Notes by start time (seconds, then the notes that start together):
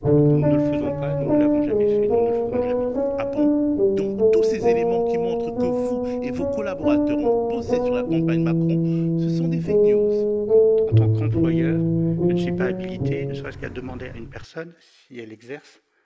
0.04 D3
0.42 D4
0.83 C#4
1.28 D4
1.68 G#3
2.09 A#3
2.52 B3
2.94 C#4
3.35 D4
3.77 G3
4.18 A3
4.62 A#3
5.56 B3
6.38 C#4
6.83 D4
7.22 A#3
7.68 B3
8.06 E3
9.67 G#3
10.48 A3
10.91 A2
11.33 E3
12.19 F3
12.57 F#3
13.00 C#3